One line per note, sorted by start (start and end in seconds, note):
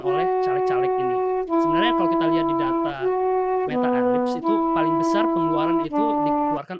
0.00 1.45 F#4
1.45 2.91 E4
2.97 3.68 F#4
3.68 4.39 B3
4.39 5.86 E4
5.87 6.58 D4